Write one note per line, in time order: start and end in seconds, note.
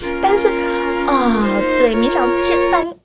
0.01 2.83 A#3
0.01 1.41 C#4
0.01 1.91 F4
0.01 1.41 A#4
1.41 1.89 D#4
1.41 1.89 C5
1.91 2.83 F4
1.91 2.83 A#4
1.91 2.83 C#5